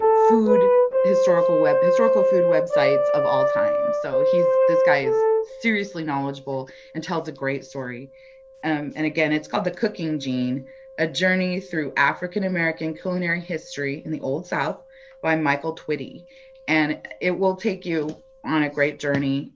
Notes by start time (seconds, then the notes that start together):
0.00 A4
0.45 B4
0.91 C5
2.69 D5
4.10 C5
5.02 A4
5.47 C5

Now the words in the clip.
food historical web historical food websites of all time. So he's this guy is seriously knowledgeable and tells a great story. Um, and again, it's called the Cooking Gene: A Journey Through African American Culinary History in the Old South by Michael Twitty. And it will take you on a great journey